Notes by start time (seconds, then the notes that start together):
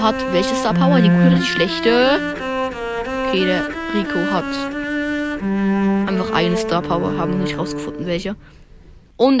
0.00 C4
0.70 F3
1.38 F4
1.68 E4
2.03 D4
2.38 C4
2.72 A#3
3.05 C4
3.38 D4
3.73 E4
4.05 D4
4.39 C#4
4.71 D4
5.40 G3
6.09 A3
6.75 D3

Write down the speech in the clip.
hat welche Star Power? Die gute oder die schlechte? Okay, der Rico hat einfach eine Star Power. Haben noch nicht rausgefunden, welche. Und